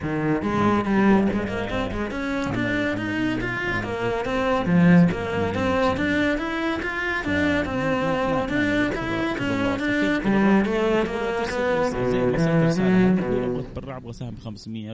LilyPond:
\new Staff \with { instrumentName = "cello" } { \time 4/4 \tempo 4 = 141 dis4 gis4 g4 gis8 ais8 | c'8 gis8 cis'4 d'4 dis'4 | f'4 ais4 c'4 f4 | ais4 c'4 d'4 e'4 |
f'4 d'4 c'2 | d'4 e'4 cis'4 d'4 | g4 a4 ais4 b4 | b,4 e4 fis4 b,4 | }